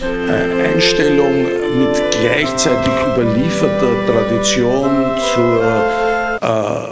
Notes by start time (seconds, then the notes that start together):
0.00 F3 C4 A4 C5
0.80 F4
1.60 D3 D5
1.99 B4
2.39 C3 G4 C5 E5
3.19 G3 B4 D5
4.81 C4 C5 E5
5.20 B3
5.60 A3 A4 F5